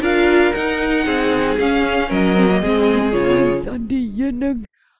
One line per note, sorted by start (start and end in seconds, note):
0.00 0.52 D4
0.00 0.54 F4
0.00 1.04 A#4
0.00 0.53 F5
0.53 1.05 D#4
0.53 1.58 D#4
0.53 1.56 F#5
1.04 1.57 C4
1.04 2.08 G#4
1.59 2.10 C#4
1.59 2.35 C#4
1.59 2.11 F5
2.08 2.62 F#3
2.08 2.60 A#4
2.08 3.12 D#5
2.35 2.48 C4
2.50 2.62 A#3
2.60 3.13 G#3
2.60 3.12 C4
2.60 3.64 G#4
3.12 3.65 C#3
3.12 3.63 F4
3.12 3.64 C#5